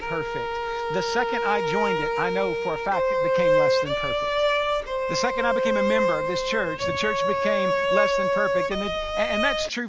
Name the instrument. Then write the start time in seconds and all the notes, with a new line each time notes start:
violin
0.00 A#4
2.92 C5
3.86 D5
4.86 C5
6.78 C#5
8.71 D#5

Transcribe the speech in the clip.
perfect. The second I joined it, I know for a fact it became less than perfect. The second I became a member of this church, the church became less than perfect. And, the, and that's true